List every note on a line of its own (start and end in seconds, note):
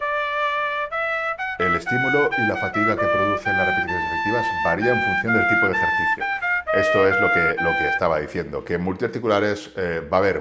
0.00 0.91 D5
0.91 1.36 E5
1.38 1.58 F#5
1.58 1.81 E5
1.85 2.30 F#5
2.30 2.53 G5
2.54 2.73 F#5
2.73 2.95 E5
2.97 3.42 D5
3.44 3.87 G5
3.87 4.79 A5
4.80 5.26 G5
5.27 5.72 F5
5.72 6.18 A5
6.19 6.41 G5
6.41 6.64 F5
6.66 7.09 D#5
7.09 7.55 F5
7.56 8.02 G5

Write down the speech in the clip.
El estímulo y la fatiga que producen las repeticiones efectivas varía en función del tipo de ejercicio. Esto es lo que, lo que estaba diciendo, que en multiarticulares eh, va a haber